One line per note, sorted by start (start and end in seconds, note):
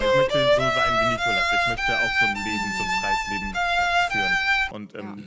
0.00 0.28 C5
0.29 0.59 D5
0.59 1.17 E5
1.17 1.76 F5
1.76 2.34 G5
2.34 3.52 A5
3.53 4.09 F5
4.09 4.68 G5